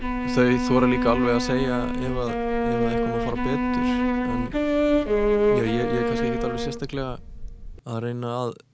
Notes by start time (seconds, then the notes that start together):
0.00 B3
2.26 A#3
3.35 B3
4.52 D4
5.06 G#3
5.64 A#3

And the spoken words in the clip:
þau þóra líka alveg að segja ef að, ef að eitthvað maður fara betur en já, ég, ég er kannski ekki alveg sérstaklega að reyna að,